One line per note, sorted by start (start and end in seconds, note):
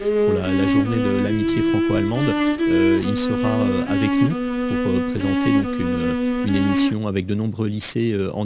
0.00 0.40 G#3
0.44 0.85 C#4
0.85 1.27 B3
1.27 2.14 E4
2.14 2.58 D4
2.58 3.01 E4
3.02 3.85 B3
3.85 4.29 C#4
4.30 5.16 B3
5.19 5.62 C#4
5.62 6.47 B3
6.47 6.90 C#4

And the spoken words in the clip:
pour la, journée de l'amitié franco-allemande, il sera avec nous pour présenter donc une, une, émission avec de nombreux lycées en